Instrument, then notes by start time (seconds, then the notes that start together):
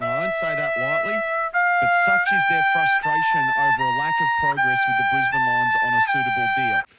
trumpet
0.00 E5
1.53 F5
2.25 G5
3.02 A5
3.78 A#5
4.56 G5
5.32 A5
6.07 G5